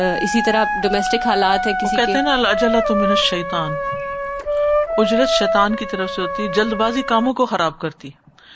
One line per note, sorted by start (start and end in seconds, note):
0.00 0.81 G#5
0.81 2.43 F#5
2.45 2.83 E5
2.83 3.21 D5
3.21 4.42 C#5
4.44 4.85 D5
4.86 5.67 E5
5.68 7.30 C#5